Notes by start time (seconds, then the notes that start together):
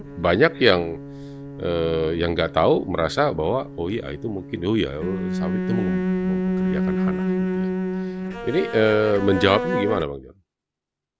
0.00 C#3
5.00 F#3
8.31 A#3
9.16 B3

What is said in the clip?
banyak yang eh, yang nggak tahu merasa bahwa oh iya itu mungkin oh iya sawit itu mem- mempekerjakan anak gitu ya ini eh, menjawab ini gimana bang John?